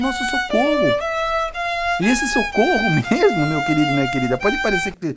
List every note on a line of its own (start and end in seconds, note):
0.00 0.50 F#5
0.50 1.00 D5
1.00 1.50 E5
1.54 2.01 F5
2.01 2.52 G#5
2.52 3.02 G5
3.03 4.39 F5
4.39 4.90 G5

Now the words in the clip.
nosso socorro. E esse socorro mesmo, meu querido, minha querida, pode parecer